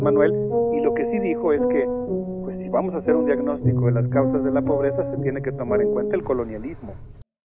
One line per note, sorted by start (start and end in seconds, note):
0.00 0.50 G#3
0.50 1.53 A#3
1.57 2.07 B3
2.07 3.06 F#3
3.06 3.57 B3
3.64 4.13 B2
4.13 4.65 C4
4.65 5.16 C#4
5.16 5.67 C#3
5.67 6.19 G#3